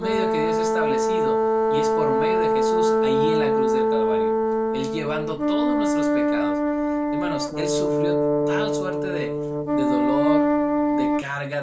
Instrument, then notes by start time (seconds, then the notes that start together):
bassoon
0.00 A3
5.37 D4
7.51 D3
9.64 D4